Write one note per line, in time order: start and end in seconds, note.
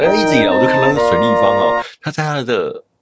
0.00 0.94 D#4
0.00 0.27 D#4
0.00 0.48 A#4
0.00 0.45 G5
0.27 0.47 D4
0.47 0.93 C4
0.47 0.94 C5
0.47 0.95 A5
0.93 1.82 A#3
0.93 1.82 F4
0.93 1.82 D5
0.93 1.82 A#5